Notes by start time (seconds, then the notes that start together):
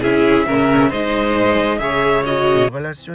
0.00 C#4 E4 G#4 E5
0.46 C#3 C#4 A#4
0.88 G#3 D#4 C5 D#5
1.78 C#3 G#4 C#5 E5
2.25 F#4 D#5